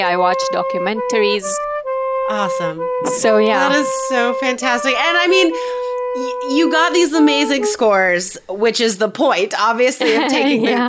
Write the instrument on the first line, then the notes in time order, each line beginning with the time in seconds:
saxophone
0.00 C5
0.93 B4
1.41 D5
1.83 C5
2.75 B4
3.20 C5
4.59 D5
5.28 C5
5.48 B4
7.12 A4
7.56 G#4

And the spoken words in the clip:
I watched documentaries. Awesome. So yeah, That is so fantastic. And I mean, you got these amazing scores, which is the point, obviously, of taking Yeah.